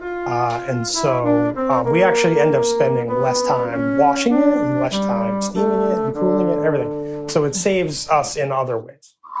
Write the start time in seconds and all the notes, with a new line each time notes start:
0.00 F4
0.94 E4
1.23 D4
1.55 C4
1.84 A#3
3.07 B3
3.69 C#4
4.29 D4
4.91 G3
5.54 A3
6.13 D3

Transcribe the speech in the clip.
Uh, and so um, we actually end up spending less time washing it and less time steaming it and cooling it, everything. So it saves us in other ways.